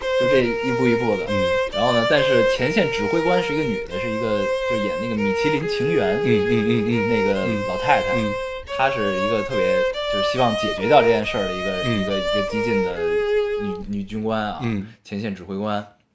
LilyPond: \new Staff \with { instrumentName = "violin" } { \time 4/4 \tempo 4 = 139 c''4 ais'2 c''4 | d''4 c''4 ais'2~ | ais'4 c''2. | ais'4 gis'2. |
ais'4 c''2. | cis''2 c''4 d''4 | dis''4 ais'4 dis''2 | d''4 ais'4 gis'2 | }